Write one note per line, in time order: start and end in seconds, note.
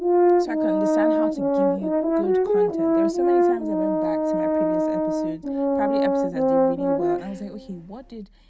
0.00 0.45 F4
0.45 1.34 D#4
1.34 1.79 C#4
1.81 2.02 D#4
2.02 2.23 E4
2.23 2.45 F#4
2.45 2.68 G#4
2.69 3.13 E4
3.13 3.58 F4
3.58 5.38 D#4
5.43 6.31 C#4
6.31 6.75 C4
6.75 6.98 C#4
6.98 7.20 F4